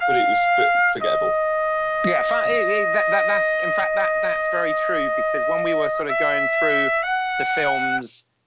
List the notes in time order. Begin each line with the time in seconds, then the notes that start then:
0.00 F5
1.00 D#5
6.08 E5
7.03 F#5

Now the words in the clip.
but it was but forgettable. Yeah, fa- it, it, that, that that's in fact that that's very true because when we were sort of going through the films